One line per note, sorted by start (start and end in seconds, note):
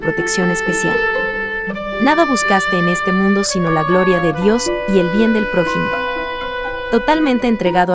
0.01 1.74 A4
1.74 3.48 D5
3.49 4.34 C#5
4.34 7.81 B4